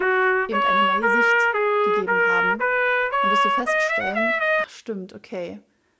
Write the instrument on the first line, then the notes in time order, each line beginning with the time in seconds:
trumpet
0.00 F#4
0.52 C#5
1.02 A#4
1.53 G#4
2.07 A#4
2.59 B4
3.11 C#5
3.66 D#5
3.88 E5
4.00 F#5
4.14 E5
4.40 D#5